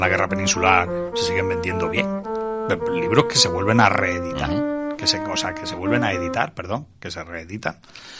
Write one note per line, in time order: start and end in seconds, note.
0.00 0.27 F3
0.27 0.53 G3
0.53 0.81 A3
0.85 1.11 F3
1.11 1.66 A#3
1.67 1.94 A3
1.94 2.22 G3
2.22 2.78 A3
2.78 3.33 A#3
3.33 3.87 B3
3.87 4.43 C4
4.44 4.98 D4
4.98 5.81 D#4
5.82 6.10 D4
6.10 6.38 C4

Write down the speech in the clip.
la guerra peninsular, se siguen vendiendo bien. Libros que se vuelven a reeditar, que se, o sea, que se vuelven a editar, perdón, que se reeditan